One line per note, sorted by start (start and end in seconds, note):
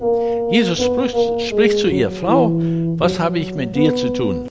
0.00 0.75 A#3
0.78 1.12 B3
1.12 1.50 A#3
1.50 1.88 G#3
1.90 2.25 F#3
2.25 3.00 E3
3.01 3.74 F#3
3.74 4.48 B3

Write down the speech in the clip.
Jesus spricht, spricht zu ihr, Frau, was habe ich mit dir zu tun?